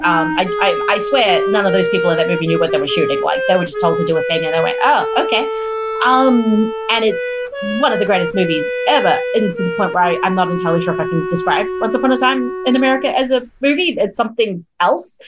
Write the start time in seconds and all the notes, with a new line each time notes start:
0.00 D#4
0.43 G#4
1.24 G4
1.63 A#4
2.45 G#4
2.66 G4
2.86 G#4
3.27 C5
3.71 G#4
4.11 B4
4.97 A4
7.07 B4
7.51 C#5
7.87 B4
8.12 A#4
8.33 B4
9.54 A#4
9.99 F#4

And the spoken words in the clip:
Um, I, I I swear none of those people in that movie knew what they were shooting. Like they were just told to do a thing and they went, oh, okay. Um, and it's one of the greatest movies ever, and to the point where I, I'm not entirely sure if I can describe Once Upon a Time in America as a movie. It's something else.